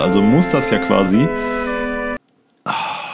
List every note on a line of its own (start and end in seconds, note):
0.00 1.09 A3
0.00 1.09 C4
0.00 1.11 A4
0.00 1.11 F5
1.09 2.17 G#3
1.09 2.17 B3
1.09 2.17 B4
1.09 1.66 E5
1.66 2.17 D5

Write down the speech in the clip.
Also muss das ja quasi.